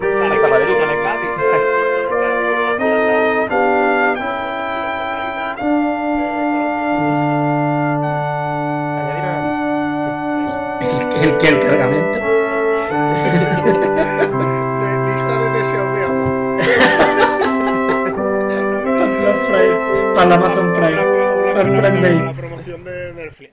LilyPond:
<<
  \new Staff \with { instrumentName = "trumpet" } { \time 4/4 \tempo 4 = 86 d''2 c''4 d''4 | dis''4 f''4 g''2 | f''2.~ f''8 fis''8~ | fis''1~ |
fis''8 e''2 fis''4 b'8~ | b'8 c''2.~ c''8 | d''4 e''4 d''4 e''4~ | e''4 d''2 e''4 | }
  \new Staff \with { instrumentName = "horn" } { \time 4/4 ais'2 c''4. ais'8 | a'4 g'4 a'2~ | a'1~ | a'2.~ a'8 b'8~ |
b'4. a'2 g'8~ | g'1~ | g'1 | a'2 g'2 | }
  \new Staff \with { instrumentName = "trombone" } { \time 4/4 g'4 f'2. | dis'4 d'4 e'2 | d'1~ | d'1~ |
d'4. cis'4 d'4.~ | d'8 e'2.~ e'8 | d'4 c'4 g4 c'4~ | c'2 b4 g4 | }
  \new Staff \with { instrumentName = "tuba" } { \time 4/4 g8 a8 ais4 a4 ais4 | c'4 b4 cis'2 | d'2 d2~ | d4. d'4. cis'8 b8 |
a8 g4 a4 d4 g8~ | g8 c2~ c8 c'4 | b4 c'4 b4 c'8 b8 | a8 g8 f4 g4 c4 | }
>>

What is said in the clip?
Sale, Hasta Ca- Madrid, sale pone aquí. Cádiz. Sale el puerto de Cádiz aquí al lado como incautaron no sé cuántos kilos de cocaína de Colombia, básicamente. Ah, añadir a la lista. Bien. Por eso. El, el que el cargamento. El que- De- lista de deseos de Amazon. Para Navidad. Para, Black Friday- para el Amazon O Prime. Blanca, o Blanca para Prime Navidad, como la promoción de Netflix.